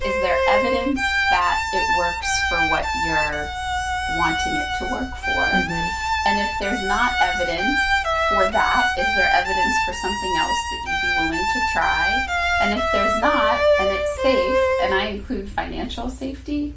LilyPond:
\new Staff \with { instrumentName = "violin" } { \time 4/4 \tempo 4 = 127 c''2 g''4 a''4~ | a''8. g''4~ g''16 a''4 fis''4~ | fis''2. g''4 | a''2 fis''2 |
g''4 e''4 fis''4 g''4 | a''4 ais''2 g''4 | a''4 g''4 f''4 e''4 | d''2 c''2 | }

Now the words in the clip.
is there evidence that it works for what you're wanting it to work for? Mm-hmm. And if there's not evidence for that, is there evidence for something else that you'd be willing to try? And if there's not, and it's safe, and I include financial safety